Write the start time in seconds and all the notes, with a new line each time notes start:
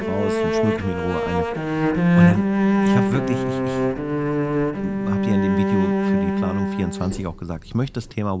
0.00 A3
0.80 A#3
1.55 D#3
1.95 F3
2.34 G3
3.17 C3
3.96 D3
4.73 G3